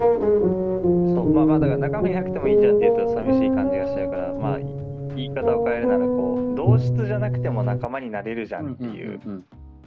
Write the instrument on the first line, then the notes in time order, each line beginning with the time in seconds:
tuba
0.00 A#3
0.21 G#3
0.42 F#3
0.82 F3
1.25 D#3
1.60 C#3
2.00 F#3
2.43 G#3
2.81 A#3
3.25 C4
3.61 C#4
4.41 C#3
5.42 A#3
5.82 B3
6.66 B2